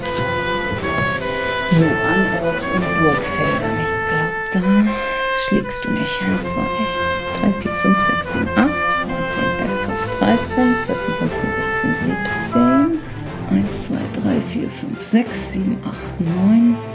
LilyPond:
\new Staff \with { instrumentName = "oboe" } { \time 4/4 \tempo 4 = 149 b'2 cis''4 b'4~ | b'8 a'4. b'8 cis''8 d''4 | cis''4 a'2~ a'8 b'8 | c''2 b'2 |
c''2. d''4~ | d''8 b'8 c''8 d''4 c''4. | b'8 a'8 b'4 a'4 b'4 | a'2 gis'4 e'4 | }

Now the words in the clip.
So, an Orts- und Burgfeldern. Ich glaube, da schlägst du mich. 1, 2, 3, 4, 5, 6, 7, 8, 9, 10, 11, 12, 13, 14, 15, 16, 17. 1, 2, 3, 4, 5, 6, 7, 8, 9,